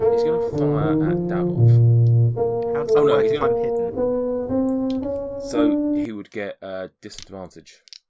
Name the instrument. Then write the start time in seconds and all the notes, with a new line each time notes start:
tuba
0.00 A#3
0.52 D3
0.80 D#3
1.05 F3
1.56 A#2
2.36 A#3
2.86 A3
3.40 A#3
3.95 B3
4.49 C4
5.01 C#4
5.54 D4